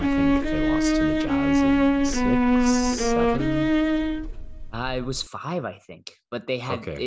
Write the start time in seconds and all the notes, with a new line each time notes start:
0.00 C#4
0.43 D#4
1.27 C#4
2.13 B3
2.99 A#3
3.39 D#4